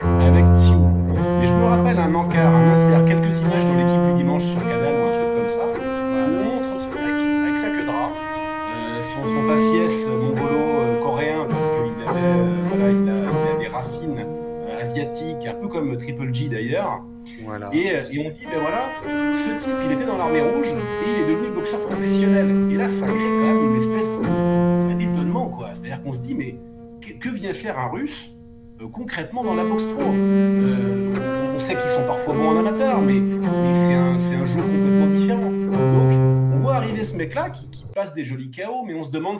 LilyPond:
\new Staff \with { instrumentName = "double bass" } { \time 4/4 \tempo 4 = 52 f,4 f4 e4 f4 | ais4 c'4 d'4 dis'4 | a4 ais4 dis8 f8 g8 dis8 | ais1 |
dis'8 d'8 c'8 ais8 gis4 g4 | a4 f4 ais2~ | ais4. a8 g4 c'8 b8 | a8 g8 f4 g4 c4 | }